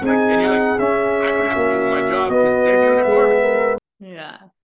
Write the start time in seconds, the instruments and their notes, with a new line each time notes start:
0.00 tuba C4, trombone D#4, horn G#4, trumpet G#5
0.43 trumpet F#5
0.78 tuba C#4, trombone C#4, trumpet E5
1.53 tuba A#3, horn F#4
2.28 tuba B3, trombone B3, trumpet D#5
3.02 tuba G#3, horn G#4, trumpet E5
3.42 horn A#4